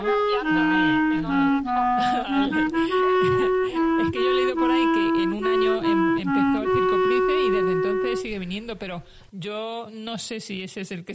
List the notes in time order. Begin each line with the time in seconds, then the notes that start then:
0.00 G#4
0.41 D#4
1.24 C#4
1.62 B3
2.26 C#4
2.48 D#4
2.70 E4
2.87 F#4
3.70 E4
4.12 F#4
4.52 E4
5.39 F#4
5.79 E4
6.21 C#4
6.61 F#4